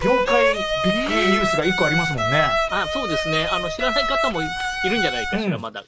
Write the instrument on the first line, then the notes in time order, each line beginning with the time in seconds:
violin
0.01 B4
0.26 C#5
0.53 D#5
1.09 E5
1.61 F#5
2.17 E5
2.69 D#5
3.79 E5
4.34 F#5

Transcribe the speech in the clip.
業界ビッグニュースが1個ありますもんね。あ、そうですね。あの、知らない方もいいるんじゃないかしら、うんまだ。